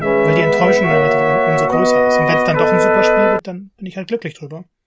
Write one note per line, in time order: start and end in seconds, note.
0.00 0.85 G#3
0.00 0.44 C#4
0.00 0.87 B4
0.00 1.70 E5
0.44 0.82 B3
0.82 1.70 A#3
0.82 2.51 F#4
0.82 1.68 C#5
1.68 3.39 B3
1.68 2.53 B4
1.68 2.53 D#5
2.53 3.39 A4
2.53 3.37 B4
2.53 3.39 D#5